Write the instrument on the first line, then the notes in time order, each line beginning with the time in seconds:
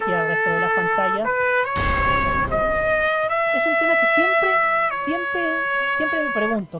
trumpet
0.00 A4
1.24 B4
1.64 C#5
2.51 D#5
3.29 E5
4.90 C#5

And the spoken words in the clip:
queda al resto de las pantallas? Es un tema que siempre, siempre, siempre me pregunto